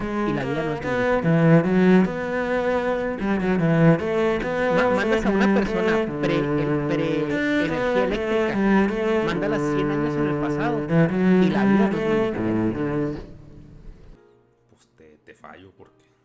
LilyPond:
\new Staff \with { instrumentName = "cello" } { \time 4/4 \tempo 4 = 146 gis4 ais4 b4 e4 | fis4 b2~ b8. g16~ | g16 fis8 e4 a4 b4~ b16~ | b16 a8 g4 a4 d4~ d16~ |
d4.~ d16 d'4 b4 a16~ | a8. g4 a4 d4~ d16~ | d2~ d8 e8 fis4 | g4 a4 a,4 d4 | }